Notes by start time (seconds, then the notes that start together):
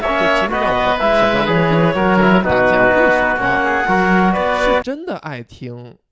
0.00 A#3 C#5 E5
0.07 C#4
0.49 B3 F#4 B4 D#5
0.98 G#3 E4 E5
1.46 E3 G#4 C#5
1.94 F#3 F#4 A#4
2.21 E4
2.43 B2 D#4 F#4 B4
2.92 B3
3.36 A#3 C#4 F#5
3.64 G#4
3.87 F#3 F#4 A#4
4.32 B3 B4 D5